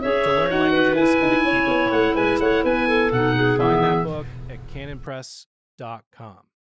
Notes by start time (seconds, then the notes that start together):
0.00 C#4 G#4 C#5 E5
0.49 D#4 F#4 F#5
0.71 B4
0.93 E4 G#5
1.21 D#4
1.43 C#4 C#5
1.67 B3
1.91 A3 F#5
2.15 G#3 B4 G#5
2.39 A3 C#5 F#5
2.64 B3 B4 G#5
2.88 A4
3.12 B2 D#4 F#5
3.35 G#4
3.57 E3 B3 E5